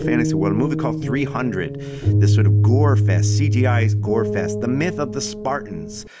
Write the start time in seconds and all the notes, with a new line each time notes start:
0.00 D#3
1.01 C#3
2.03 G#2
4.04 G#3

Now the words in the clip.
fantasy world. A movie called 300, this sort of gore fest, CGI gore fest, the myth of the Spartans.